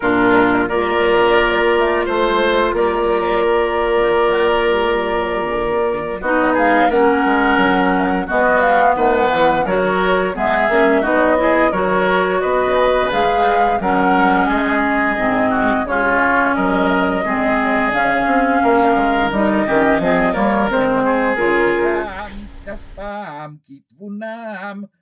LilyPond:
<<
  \new Staff \with { instrumentName = "flute" } { \time 4/4 \tempo 4 = 87 ais'4 d''2 c''4 | d''1~ | d''4 dis''8 f''8 fis''2 | dis''8 f''8 fis''4 cis''4 e''4 |
dis''4 cis''4 dis''4 f''4 | fis''4 dis''2 cis''4 | dis''2 f''2 | dis''4. cis''8 c''4 ais'4 | }
  \new Staff \with { instrumentName = "oboe" } { \time 4/4 f'4 ais'2 c''4 | ais'1~ | ais'4 fis'8 gis'8 ais'2 | fis'4 b'4 ais'4 gis'4 |
fis'8 gis'8 ais'4 b'2 | ais'4 gis'4. fis'8 f'4 | ais'4 gis'2 ais'4~ | ais'8 g'8 gis'8 ais'4 gis'4. | }
  \new Staff \with { instrumentName = "clarinet" } { \time 4/4 d'4 f'2.~ | f'1~ | f'4 dis'4 cis'2 | b2 fis'4 b8 cis'8 |
dis'8 e'8 fis'2 gis'4 | cis'2 c'4 cis'4~ | cis'4 c'4 cis'2 | dis'8 cis'8 c'8 ais8 c'4 f'4 | }
  \new Staff \with { instrumentName = "bassoon" } { \time 4/4 ais,4 ais2 a4 | ais1~ | ais4 b4 ais8 gis8 fis4 | b4 dis8 e8 fis4 gis8 ais8 |
b4 fis4 b4 gis4 | fis4 gis4 gis,4 cis4 | fis4 gis4 cis'8 c'8 ais8 gis8 | g8 dis8 f8 g8 gis4 cis4 | }
>>